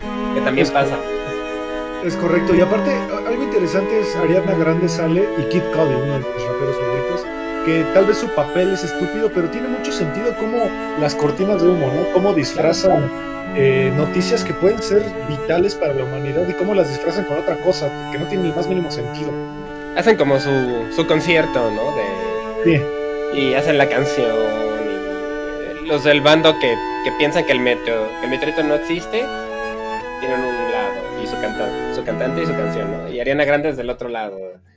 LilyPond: <<
  \new Staff \with { instrumentName = "violin" } { \time 4/4 \tempo 4 = 58 dis''2 cis''4 b'4~ | b'4 cis''4 d''4 e''4 | fis''4 e''2 d''4 | e''2. fis''4~ |
fis''2.~ fis''8 g''8 | a''2 fis''2~ | fis''4 a''2 gis''4 | fis''8 gis''16 a''16 gis''4 fis''4 e''4 | }
  \new Staff \with { instrumentName = "violin" } { \time 4/4 gis'2 ais'4 gis'4~ | gis'4 a'4 b'4 a'4~ | a'4 gis'4 a'4 g'4 | e'4 a'2.~ |
a'1~ | a'4 cis''4 d''2~ | d''4 b'2. | cis''4 b'4. a'8 gis'4 | }
  \new Staff \with { instrumentName = "viola" } { \time 4/4 b8 cis'8 dis'4 e'8 dis'4. | e'2 fis'4 e'4 | d'4 b4 cis'4 d'4 | cis'2. d'4~ |
d'1 | e'4 a'2.~ | a'4 fis'2 e'4~ | e'2 dis'4 b4 | }
  \new Staff \with { instrumentName = "cello" } { \time 4/4 gis8 ais8 b4 g4 gis4 | e4 a4 b4 cis'4 | d'2 a4 b4 | cis'4 fis4 a4 d'4~ |
d'4 d2 d'4 | cis'4 a4 d'2~ | d'4 dis'2 e'4 | a4 b4 b,4 e4 | }
>>